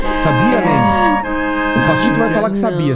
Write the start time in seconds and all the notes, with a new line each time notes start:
0.00 G#3 D#4 C5 G#5
0.61 G3 A#3 C#5 A#5
1.22 G#3 D#4 C5 G#5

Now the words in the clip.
Sabia, É. Lene? O Paquito vai falar é- que sabia.